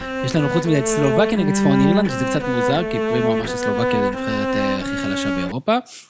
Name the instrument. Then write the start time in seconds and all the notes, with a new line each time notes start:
cello
0.00 C4
0.35 B3
0.64 A3
1.36 G3
2.08 C4
2.40 B3
2.76 A3
3.46 B3
4.13 C4
4.80 C#4